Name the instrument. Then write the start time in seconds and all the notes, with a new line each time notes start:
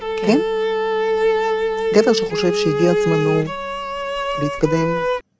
violin
0.00 A4
2.30 G#4
3.46 C#5
4.64 B4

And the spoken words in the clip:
כן? כן? גבר שחושב שהגיע זמנו להתקדם